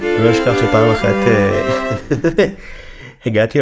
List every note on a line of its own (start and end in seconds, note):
0.00 0.25 D4
0.00 0.21 F4
0.00 0.45 A4
0.00 1.50 F5
0.21 0.50 C4
0.21 0.46 E4
0.45 0.73 B3
0.45 0.97 D4
0.45 0.70 G4
0.73 0.98 A3
0.73 0.99 A4
0.99 1.47 G3
0.99 2.00 G4
0.99 1.50 B4
1.47 1.97 C4
1.47 2.01 C5
1.47 2.01 E5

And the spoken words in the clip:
אני לא אשכח שפעם אחת הגעתי